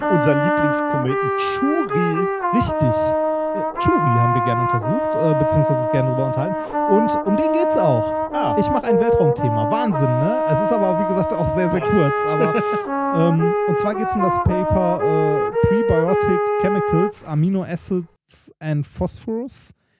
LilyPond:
\new Staff \with { instrumentName = "trombone" } { \time 4/4 \tempo 4 = 112 d'2 g'4. gis'8 | g'8 f'8 dis'2 f'4~ | f'4 dis'2.~ | dis'8 d'4 dis'2 d'8~ |
d'8 ais4 d'4 dis'4.~ | dis'2 gis'2 | cis'4 gis'4 fis'8 f'8 dis'4 | gis'4 ais'4 gis'2 | }